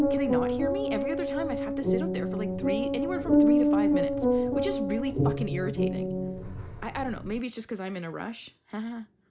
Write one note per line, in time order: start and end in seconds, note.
0.00 0.28 C#4
0.28 0.58 B3
0.58 1.83 C#4
1.85 2.62 F#3
2.62 3.25 C#4
3.29 3.90 D4
3.90 4.22 C#4
4.22 4.51 B3
4.51 5.14 C#4
5.18 5.76 C#3
5.76 6.39 F#3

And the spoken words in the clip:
Can they not hear me? Every other time I'd have to sit out there for like three, anywhere from three to five minutes, which is really fucking irritating. I, I don't know. Maybe it's just because I'm in a rush.